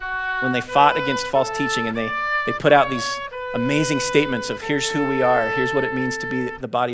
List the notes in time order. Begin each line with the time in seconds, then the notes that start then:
0.00 F#4
0.67 B4
1.34 A4
1.94 D5
2.64 C#5
3.31 B4
4.61 A4